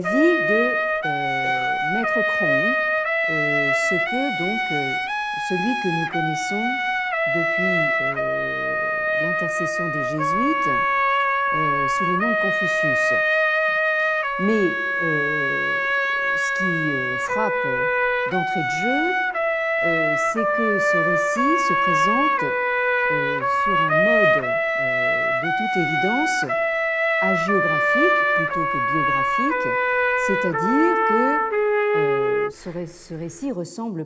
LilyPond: \new Staff \with { instrumentName = "trumpet" } { \time 4/4 \tempo 4 = 59 dis''4 fis''4 dis''4 e''4 | fis''4 gis''4 fis''4 e''4 | dis''2 cis''2 | dis''2 cis''2~ |
cis''4 b'4 fis''4 e''4 | d''4 cis''4 b'4 cis''8 dis''8 | e''4 fis''4 e''4 d''4 | cis''4 b'4 a'4 gis'4 | }